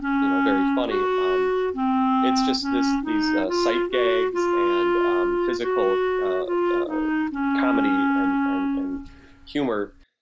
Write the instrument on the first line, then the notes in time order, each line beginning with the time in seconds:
clarinet
0.00 C#4
0.87 F#4
1.73 C4
2.59 C#4
3.02 D#4
3.46 F4
3.88 F#4
4.32 F4
5.60 F#4
6.45 F4
6.86 D#4
7.31 C#4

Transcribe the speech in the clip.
you know very funny. Um, it's just this these uh, sight gags and um, physical uh, uh, comedy and and and humor